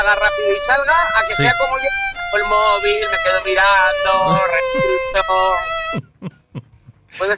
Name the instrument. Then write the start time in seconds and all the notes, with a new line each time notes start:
violin
0.00 D5
0.88 E5
1.29 F5
1.71 G5
2.14 F5
3.00 E5
3.44 D5
4.28 C5
5.16 E5